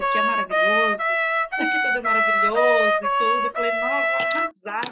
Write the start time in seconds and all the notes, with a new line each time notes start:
0.00 C#5
0.50 D#5
0.98 E5
1.51 F#5
2.03 E5
2.54 D#5
3.02 C#5
3.54 E5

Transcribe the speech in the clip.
aqui é maravilhoso, isso aqui tudo é maravilhoso e tudo. Eu falei, não, vou arrasar